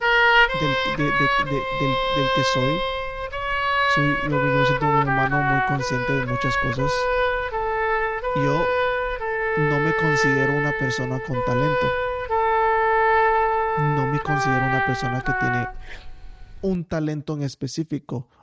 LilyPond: \new Staff \with { instrumentName = "oboe" } { \time 4/4 \tempo 4 = 122 ais'4 c''4 cis''4 c''4~ | c''2~ c''8. cis''4~ cis''16~ | cis''8. b'4 a'8 g'8 fis'4 b'16~ | b'8. cis''4 b'4. a'8.~ |
a'8. b'2 a'4~ a'16~ | a'2. b'4~ | b'4 a'2.~ | a'4 g'2 fis'4 | }